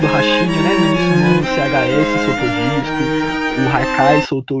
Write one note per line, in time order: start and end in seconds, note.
0.00 0.48 G#3
0.00 0.46 D#4
0.00 0.45 C5
0.00 0.48 G#5
0.45 0.95 G3
0.45 0.93 E4
0.45 1.16 C#5
0.45 0.93 A#5
0.93 1.42 F3
0.93 1.43 F4
0.93 1.41 G#5
1.22 1.42 B4
1.42 1.65 C4
1.42 2.37 D#4
1.42 2.36 C5
1.42 1.89 G5
1.66 1.89 A#3
1.89 2.38 G#3
1.89 2.84 F5
2.36 2.83 A#3
2.36 2.82 D4
2.36 3.76 A#4
2.82 3.30 D#3
2.82 4.24 D#4
2.82 3.79 G5
3.31 3.54 D#4
3.54 3.76 D4
3.76 4.24 C4
3.76 4.24 C5
3.76 4.25 A5